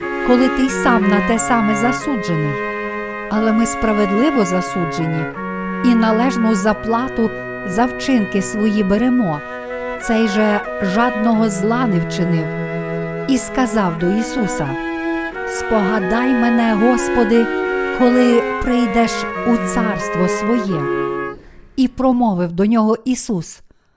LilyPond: <<
  \new Staff \with { instrumentName = "trumpet" } { \time 4/4 \tempo 4 = 90 cis''4. dis''8 f''4 dis''4~ | dis''4 f''2. | cis''2 dis''2~ | dis''2~ dis''8 e''8 fis''4 |
dis''4 e''2.~ | e''4 fis''4 gis''4 fis''4 | gis''2 fis''2 | f''4 dis''2 cis''4 | }
  \new Staff \with { instrumentName = "trumpet" } { \time 4/4 gis'4 ais'8 c''8 cis''4 c''4~ | c''4 cis''2~ cis''8 b'8 | ais'2 b'2~ | b'2. cis''4 |
b'1~ | b'2. ais'4 | dis''4 cis''8 b'8 ais'4 dis''8 c''8 | cis''2 c''4 gis'4 | }
  \new Staff \with { instrumentName = "viola" } { \time 4/4 f'4 fis'4 gis'2~ | gis'1 | fis'1~ | fis'1~ |
fis'4 gis'2.~ | gis'4 dis'4 e'4 fis'4~ | fis'4 f'4 fis'4 gis'4 | ais'2 gis'8. fis'16 f'4 | }
  \new Staff \with { instrumentName = "cello" } { \time 4/4 cis'4 fis4 cis4 gis4~ | gis4 cis'2 cis4 | fis2 b,2~ | b,2 b4 ais4 |
b4 e2. | gis4 b4 e'4 ais4 | b4 cis'4 dis'8 cis'8 c'4 | ais8 gis8 fis4 gis4 cis4 | }
>>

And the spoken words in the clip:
коли ти й сам на те саме засуджений? Але ми справедливо засуджені і належну заплату за вчинки свої беремо. Цей же жадного зла не вчинив, і сказав до Ісуса: Спогадай мене, Господи, коли прийдеш у царство своє. І промовив до нього Ісус: